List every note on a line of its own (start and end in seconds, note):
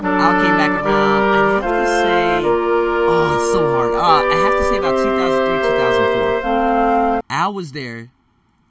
0.00 0.81 F#3
0.00 0.80 D4
0.00 0.83 A4
0.00 1.61 D5
0.83 1.63 G3
0.83 1.62 G4
0.83 1.61 A#4
1.61 2.43 A3
1.61 4.02 F4
1.61 2.41 C5
1.61 2.41 F5
2.41 4.03 A#3
2.41 4.02 A#4
2.41 4.81 D5
4.02 4.82 B3
4.02 6.42 G4
4.02 4.82 D5
4.82 5.61 C4
4.82 7.21 C5
4.82 6.41 E5
5.61 6.41 A#3
6.41 7.21 A3
6.41 7.21 C4
6.41 7.21 F5